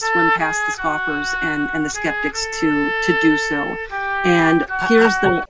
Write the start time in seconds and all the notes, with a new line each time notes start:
0.01 A4
0.39 G#4
0.77 F#4
1.94 G#4
2.33 A4
3.89 G4
4.68 F#4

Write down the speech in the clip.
swim past the scoffers and and the skeptics to to do so. And here's I, the